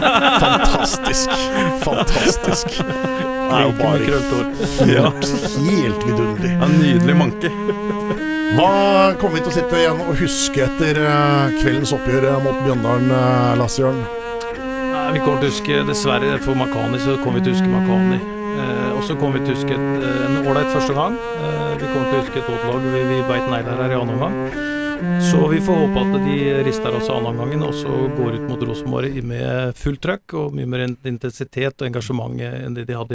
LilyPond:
\new Staff \with { instrumentName = "cello" } { \time 4/4 \tempo 4 = 66 cis'4 c'4 ais4 c'4 | cis'4 cis4 gis4 f4 | gis4 dis'8 cis'8 b4 cis'4 | dis'4 c'4 cis'4 ais4 |
c'4 gis4 cis'4 fis4 | gis4 cis4 cis'8 c'8 ais4 | c'8 ais8 c'4 c4 d'8 f8 | g4 a4 d2 | }